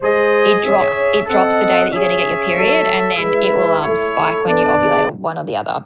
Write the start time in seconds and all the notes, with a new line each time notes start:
0.00 G#3 G#4 C5 D#5
0.64 C#4 C#5 E5
1.25 C4 A4 F#5
1.32 D#5
1.91 C#4 G#4 C#5 E5
2.56 F#3 A4
3.17 G#3 E4 B4
3.82 A3 A4 C#5
4.46 B3 D4 D5
4.81 G#4